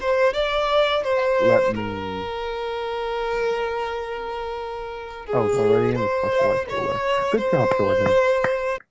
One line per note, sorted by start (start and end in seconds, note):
0.00 0.33 C5
0.33 1.03 D5
1.03 1.74 C5
1.74 5.26 A#4
5.26 5.95 G#4
5.95 6.65 C5
6.69 7.37 C#5
7.37 8.78 C5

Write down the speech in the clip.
Let me. Oh, it's already in the special life folder. Good job, Jordan.